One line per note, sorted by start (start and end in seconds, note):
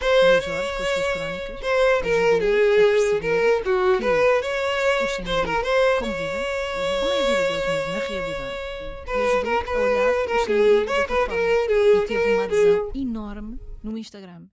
0.01 0.40 C5
0.40 1.61 C#5
1.62 2.02 C5
2.03 2.40 A#4
2.40 3.20 G#4
3.21 3.62 A#4
3.65 4.01 F#4
4.01 4.41 B4
4.41 5.22 C#5
5.26 5.45 C5
5.45 5.63 A#4
5.63 6.02 C5
6.02 9.04 C#5
9.06 9.44 B4
9.44 9.64 A#4
9.66 10.26 B4
10.26 10.46 A#4
10.47 10.87 G#4
10.87 11.07 C#5
11.08 11.28 B4
11.29 11.68 A#4
11.68 12.08 G#4
12.08 12.48 A#4
12.49 12.90 G#4